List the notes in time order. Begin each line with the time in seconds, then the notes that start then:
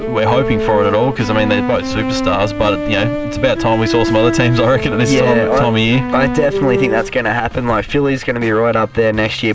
0.00 A3
1.20 B3
1.79 C4
2.39 D4
3.55 E4
4.70 A3
5.89 B3
6.49 G3